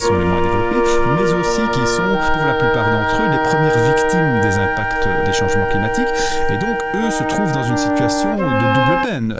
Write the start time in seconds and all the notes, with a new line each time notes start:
0.00 A#3 F4 A#4 D5
1.43 A#2
2.05 D#3 D#4
2.12 G5
7.00 D#4
7.67 D4
8.37 C4 C5 G#5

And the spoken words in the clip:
sont les moins développés, mais aussi qui sont, pour la plupart d'entre eux, les premières victimes des impacts des changements climatiques. Et donc, eux se trouvent dans une situation de double peine.